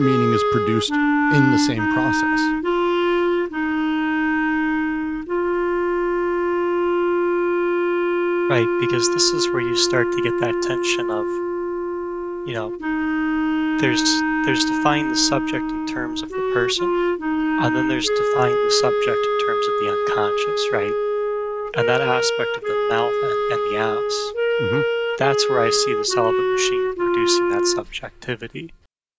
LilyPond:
\new Staff \with { instrumentName = "clarinet" } { \time 4/4 \tempo 4 = 69 gis'4 d'4 dis'4 f'4 | dis'2 f'2~ | f'1~ | f'2~ f'8. dis'4~ dis'16~ |
dis'2~ dis'8. fis'8 f'8 dis'16~ | dis'8. gis'2.~ gis'16~ | gis'4 ais'4 gis'2 | ais'4 gis'4 fis'4 f'4 | }